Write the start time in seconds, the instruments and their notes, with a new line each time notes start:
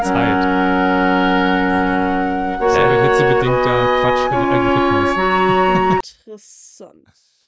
0.00 bassoon F#3, clarinet C#4, oboe A#4, flute F#5
2.59 bassoon A#3, clarinet F#4, oboe C#5
3.44 bassoon B3, oboe D#5, flute G#5
4.29 bassoon C#4, clarinet F4, oboe C#5
5.15 bassoon F#3, clarinet F#4, flute A#5